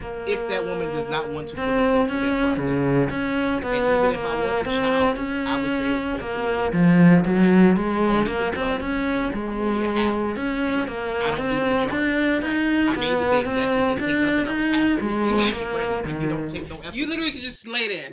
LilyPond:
\new Staff \with { instrumentName = "cello" } { \time 4/4 \tempo 4 = 116 ais2. c'4 | cis'4 cis4 cis'4 b4 | ais4 c'4 cis'2 | ais4 f4 fis4 gis4 |
ais8 c'8 cis'4 gis2 | cis'4 ais4 c'4 d'4 | dis'4 b4 c'4 d'4 | dis'4 gis4 ais4 dis4 | }